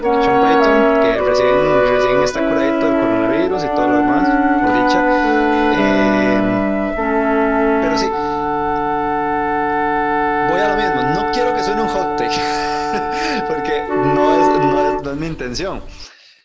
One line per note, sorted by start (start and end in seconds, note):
0.00 1.15 A#3
0.00 1.15 C#4
0.00 1.18 C#5
0.00 0.59 F#5
0.59 1.14 E5
1.14 2.32 B3
1.14 2.31 F#4
1.14 2.91 B4
1.14 2.30 D5
2.32 3.48 C#4
2.32 3.49 E4
2.32 3.47 E5
2.91 4.61 A4
3.47 6.95 D4
3.47 4.04 D4
3.47 5.76 F#5
4.04 4.61 C#4
4.61 5.18 B3
4.61 6.92 B4
5.22 5.75 A3
5.75 6.91 G3
5.75 8.07 E5
6.95 8.11 A3
6.95 8.09 C#4
6.95 15.03 A4
8.09 13.86 D3
8.09 13.86 D4
8.09 13.87 F#5
13.86 15.02 D4
13.86 15.02 F#4
13.86 15.04 A5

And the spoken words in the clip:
Sean Payton, que recién, recién está curadito del coronavirus y todo lo demás, por dicha. Eh, pero sí, voy a lo mismo. No quiero que suene un hot take, porque no es, no, es, mi intención.